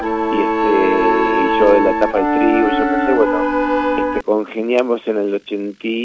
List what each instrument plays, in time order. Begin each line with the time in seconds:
0.00 bassoon A3, clarinet E4, oboe C#5, flute A5
2.11 clarinet D4, bassoon D4, oboe A4, flute F#5
2.63 bassoon C#4
3.16 bassoon B3, oboe B4, flute G#5